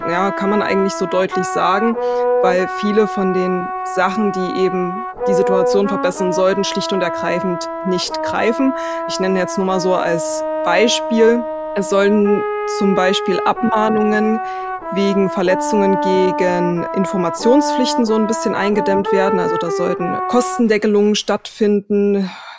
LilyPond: \new Staff \with { instrumentName = "trombone" } { \time 4/4 \tempo 4 = 93 e'2 fis'4 b4 | fis'1 | b4 cis'8 dis'8 e'2~ | e'8 dis'8 e'2 dis'4~ |
dis'2. gis'4~ | gis'4 fis'2 e'4 | d'2 e'4 d'4 | e'4 d'8 a'4 g'8 fis'4 | }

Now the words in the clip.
Ja, kann man eigentlich so deutlich sagen, weil viele von den Sachen, die eben die Situation verbessern sollten, schlicht und ergreifend nicht greifen. Ich nenne jetzt nur mal so als Beispiel, es sollen zum Beispiel Abmahnungen wegen Verletzungen gegen Informationspflichten so ein bisschen eingedämmt werden. Also da sollten Kostendeckelungen stattfinden